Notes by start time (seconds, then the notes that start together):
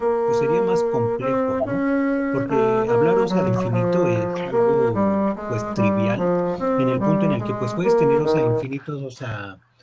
0.00 A#3
1.20 C4
1.65 C#4
2.49 A3
2.86 A#3
3.28 F#3
3.71 F3
4.51 A#3
4.94 G3
5.35 G#3
5.76 G3
6.16 F3
6.59 C4
6.99 G3
7.38 G#3
7.83 A#3
8.22 D#3